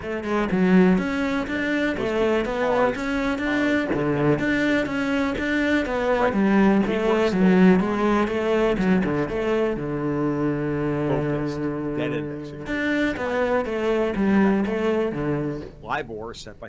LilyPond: \new Staff \with { instrumentName = "cello" } { \time 4/4 \tempo 4 = 123 a8 gis8 fis4 cis'4 d'4 | a4 b4 cis'4 d'4 | d4 d'4 cis'4 d'4 | b4 g4 a4 fis4 |
gis4 a4 fis8 d8 a4 | d1~ | d2 d'4 b4 | a4 g4 a4 d4 | }